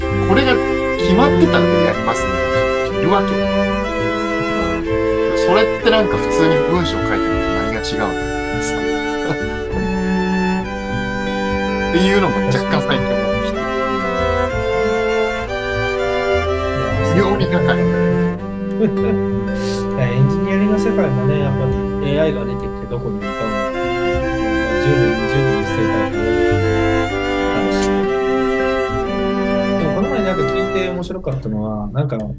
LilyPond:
<<
  \new Staff \with { instrumentName = "violin" } { \time 4/4 \tempo 4 = 62 c''4. d''8 e''4 d''4 | e''4 c''4 b'4 e''4 | fis''2 a''4 g''4~ | g''4 d''4 e''4 f''4 |
g''8 f''8 e''4 d''2~ | d''1 | e''8 f''8 g''2 f''4~ | f''4 e''4 d''4 e''4 | }
  \new Staff \with { instrumentName = "violin" } { \time 4/4 g'4 a'8 b'8 c''4 b'4~ | b'4 a'4 gis'4 a'4~ | a'2. b'4~ | b'2 c''2 |
d''4. c''4. b'4~ | b'1 | c''2~ c''8 b'8 a'4 | g'1 | }
  \new Staff \with { instrumentName = "viola" } { \time 4/4 e'4 f'4 g'2 | e'2 d'4 e'4 | d'1~ | d'4 g'2 a'4 |
g'4. a'16 ais'16 a'4 g'4~ | g'1~ | g'8 f'8 e'8 f'8 g'8 e'8 f'8 e'8 | d'4 c'4 b4 g4 | }
  \new Staff \with { instrumentName = "cello" } { \time 4/4 c'4 f4 c'4 g4 | gis4 a4 b4 cis'4 | d'2 fis4 g4~ | g2 c'8 b8 a4 |
b4 c'4 f4 g4~ | g1 | c'4. d'8 e'8 c'8 d'8 c'8 | b8 g8 c'4 g4 c4 | }
>>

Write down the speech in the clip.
これが決まってたらでやりますみたいな人たちもいるわけよ、うん、それってなんか普通に文章書いてるのと何が違うんだってさっていうのも若干最近思ってきた、うん。いや無料に高い。エンジニアリングの世界もね、やっぱ AI が出てきてどこに向かうのか ね、まあ、10年、20年見据えたら考えなきゃいけない。話だと思うけど。でもこの前なんか聞いて面白かったのは、なんか